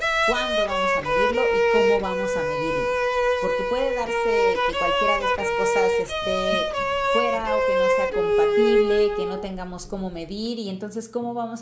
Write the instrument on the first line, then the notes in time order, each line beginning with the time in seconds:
violin
0.00 E5
0.34 D#5
0.68 C#5
1.04 B4
1.32 A#4
2.03 B4
4.06 A#4
4.55 B4
4.72 C#5
5.20 B4
5.37 A#4
6.09 D#5
6.73 C#5
7.45 C5
8.11 G#4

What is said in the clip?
cuándo vamos a medirlo y cómo vamos a medirlo. Porque puede darse que cualquiera de estas cosas esté fuera o que no sea compatible, que no tengamos cómo medir y entonces cómo vamos